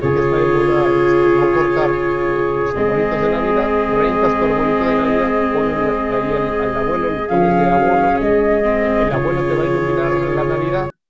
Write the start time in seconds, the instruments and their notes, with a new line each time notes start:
0.00 tuba C#3, viola F4, trumpet G#4, flute C#5
2.73 tuba G#3, viola C4, flute D#5
7.28 tuba F3, viola C#4, flute F5
7.73 tuba F#3
8.20 tuba G#3, flute D#5
8.63 viola C4
9.11 tuba C#3, viola F4, flute C#5